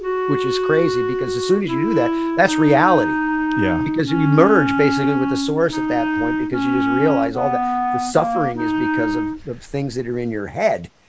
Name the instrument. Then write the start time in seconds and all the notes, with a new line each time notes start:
clarinet
0.00 F#4
1.65 E4
2.43 D#4
4.04 C#4
5.69 D#4
6.50 C#4
7.31 B3
8.12 A#3
8.54 D#4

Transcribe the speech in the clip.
which is crazy because as soon as you do that, that's reality yeah, because you merge basically with the source at that point because you just realize all that the suffering is because of the things that are in your head